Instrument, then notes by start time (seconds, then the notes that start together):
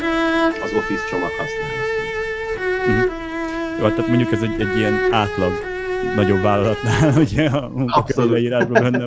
cello
0.00 E4
0.51 A4
2.57 F#4
3.07 E4
4.60 F#4
5.13 G#4
5.62 F#4
6.65 G#4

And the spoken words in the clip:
az Office csomag használat nyilván. Uh-huh. Jó, hát tehát mondjuk ez egy, egy ilyen átlag nagyobb vállalatnál, ugye a munkakönyveírásban benne